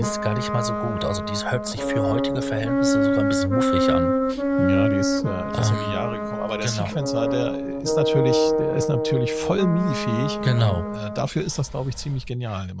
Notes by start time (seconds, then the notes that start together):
0.00 G#3
1.75 C#3
2.62 C#4
3.49 C4
4.36 C#4
5.22 G#3
6.96 C#3
7.83 D#3
9.55 G#3